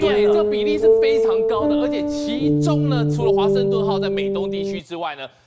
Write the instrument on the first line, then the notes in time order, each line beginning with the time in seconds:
tuba
0.00 G#3
0.79 A3
1.59 D4
2.39 D3
3.19 G3